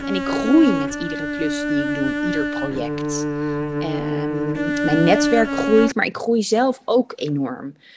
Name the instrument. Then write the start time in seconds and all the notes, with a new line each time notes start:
cello
0.00 C#4
0.88 D4
2.74 D3
4.55 D4
5.45 C#4